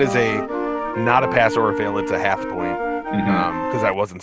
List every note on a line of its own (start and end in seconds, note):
0.00 0.23 G3
0.00 0.25 A#3
0.00 0.46 G4
0.00 0.47 D#5
0.25 0.46 A3
0.25 0.48 C4
0.46 0.92 A#3
0.46 0.82 D4
0.46 0.71 F4
0.46 0.94 D5
0.71 1.17 A#4
0.82 0.91 D#4
0.91 1.14 F4
0.91 1.16 F4
0.91 1.40 C5
1.16 1.38 F3
1.16 1.38 C4
1.16 1.40 A4
1.38 2.31 A#3
1.38 2.31 D4
1.38 3.48 A#4
1.38 2.55 A#4
2.33 2.56 C4
2.33 2.56 D#4
2.55 2.77 D4
2.55 2.79 F4
2.55 3.02 F5
2.77 3.00 A#3
2.77 3.01 D4
3.01 3.94 D#4
3.01 3.23 D#4
3.01 3.49 G5
3.23 3.46 D4
3.46 3.92 C4
3.46 3.94 C5
3.46 3.94 A5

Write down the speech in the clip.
is a not a pass or a fail. It's a half point Mhm. um because I wasn't